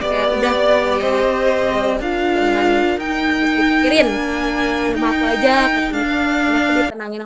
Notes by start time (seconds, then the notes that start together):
0.00 B3 G4 D5
0.99 C4 C5 D#5
1.99 D4 F4 A#4 F5
2.97 D#4 G5
3.95 A#3 D4 G#5
4.93 D#4 G5
5.90 D4 F5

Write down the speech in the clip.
kayak udah katanya uh, jangan nggak usah dipikirin rumah aku aja katanya. Ini aku ditenangin